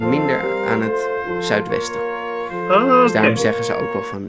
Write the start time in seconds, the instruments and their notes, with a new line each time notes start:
0.00 tuba F3, trombone C4, horn A4, trumpet F5
0.41 tuba G3, horn A#4
0.81 tuba A3, trombone F4, trumpet C5, horn C5
1.26 tuba F3, horn A4
1.66 tuba A#3, horn A#4, trumpet C#5
2.49 tuba F3, horn A4, trumpet C5
3.32 tuba A#3, horn A#4, trumpet C#5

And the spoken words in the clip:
minder aan het zuidwesten. Dus daarom zeggen ze ook wel van,